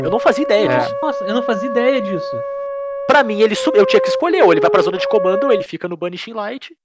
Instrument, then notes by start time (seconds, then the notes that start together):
horn
0.00 C#5
3.53 C5
4.25 G#4
4.93 C#5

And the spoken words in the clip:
Eu não fazia ideia É. disso. Nossa, eu não fazia ideia disso. Pra mim, ele eu tinha que escolher, ou ele vai pra zona de comando, ou ele fica no Banishing Light.